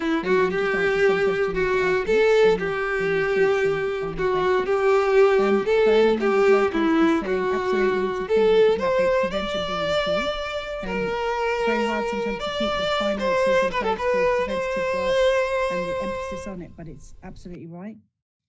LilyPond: \new Staff \with { instrumentName = "violin" } { \time 4/4 \tempo 4 = 116 e'8 fis'8 g'2 fis'4 | a'4 g'2. | fis'4 g'2 a'4 | g'4 e'4 fis'2 |
a'4 c''4 d''2~ | d''4 ais'2. | d''4. c''4 b'16 a'16 b'4 | c''1 | }